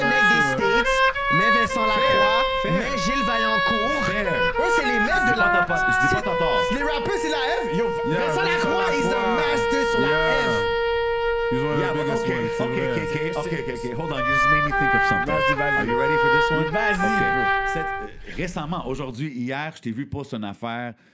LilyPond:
\new Staff \with { instrumentName = "oboe" } { \time 4/4 \tempo 4 = 106 gis'4 ais'8 c''8 cis''4 c''4~ | c''4 cis''2~ cis''8 b'8 | ais'8 gis'8 fis'8 f'8 fis'4 b'4 | ais'1~ |
ais'1~ | ais'1~ | ais'4 d''4 g'4 c''8 gis'8 | ais'4. gis'8 g'2 | }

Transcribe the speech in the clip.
yeah, mec des. States, mais Vincent Lacroix, fair. mais Gilles Vaillancourt. Fair. Eux, c'est les maîtres de la. pas t'as pas- je dis pas t'as tort. Les rappeurs, c'est la F. Yo, Yeah, Vincent Lacroix, is a Lacroix. master sur la Yeah. F. He's one of Yeah, the biggest okay, ones, okay, okay, okay, okay, okay, okay. Hold on, you just made me think of something. Vas-y, vas-y. Are you ready for this one? Vas-y, Okay. bro. Cette- euh, récemment, aujourd'hui, hier, je t'ai vu poster une affaire,